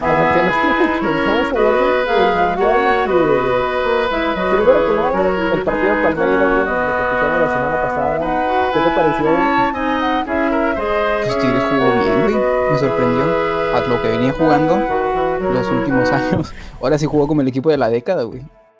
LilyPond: <<
  \new Staff \with { instrumentName = "flute" } { \time 4/4 \tempo 4 = 117 e''4 b'4 cis''4 dis''4 | f''4 fis''4 dis''2 | e''8 dis''8 cis''2 b'4 | cis''4 dis''2~ dis''8 e''8 |
fis''4 gis''4 a''4 gis''8 fis''8 | e''4 dis''4 e''4 fis''8 e''8 | dis''4 e''2. | fis''2 cis''4 b'4 | }
  \new Staff \with { instrumentName = "oboe" } { \time 4/4 gis'2 ais'4 b'4~ | b'4 cis''4 b'2~ | b'2 ais'4 gis'4 | fis'1 |
b'2 cis''4 dis''4 | gis'8 ais'8 c''4 cis''2 | b'1~ | b'2 ais'4 fis'4 | }
  \new Staff \with { instrumentName = "clarinet" } { \time 4/4 b4 e'2 fis'4 | gis'4 fis'2. | e'8 fis'8 gis'4 fis'8 e'16 fis'16 dis'4 | cis'4 b2.~ |
b8 fis'8 e'2 dis'4 | e'4 gis'2 fis'4~ | fis'4 gis'2. | dis'8 e'8 fis'4. e'8 dis'4 | }
  \new Staff \with { instrumentName = "bassoon" } { \time 4/4 e4 e'8 dis'8 cis'4 b4 | ais8 gis8 ais4 b4. ais8 | gis8 fis8 e4 fis4 gis4 | ais4 b2. |
dis'4 e'4 cis'4 c'4 | cis'4 gis4 cis'4 ais4 | b4 e2. | b4 dis8 e8 fis4 b,4 | }
>>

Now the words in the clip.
A lo que nos truje Chencha, vamos a hablar de el Mundial de Clubes, güey. Primero que nada, el partido de Palmeiras, güey, lo platicamos la semana pasada. ¿Qué te pareció, güey? Pues Tigres jugó bien, güey. Me sorprendió. A lo que venía jugando los últimos años. Ahora sí jugó como el equipo de la década, güey.